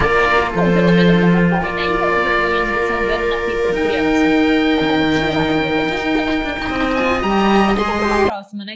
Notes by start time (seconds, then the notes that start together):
0.00 A#3 F4 A#4 D5
0.50 F3 A4 C5
1.61 A#3 A#4 D5
3.72 D#4 G5
4.80 D#3
5.88 D#4
6.43 D4
6.59 D#4
6.66 C4 D#5
6.94 F4 G#5
7.22 G3 G4 A#5
7.77 G#3 G#4 C6
8.02 G4